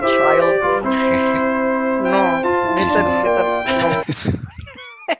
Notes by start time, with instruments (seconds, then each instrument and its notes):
0.00 tuba E4, trombone G4, horn C5, trumpet E5
0.21 tuba F4
0.40 tuba G4, trumpet D5
0.61 tuba G3, trombone F4, horn B4
0.82 tuba C4, trombone E4, trumpet C5, horn C5
2.04 trumpet G5
2.43 trombone F4, tuba F4, trumpet A5
2.64 tuba E4
2.86 tuba D4, horn D5
3.05 tuba C4
3.23 tuba A#3, trumpet G5
3.64 tuba C4, trombone E4, horn C5
3.86 tuba C#4, horn A#4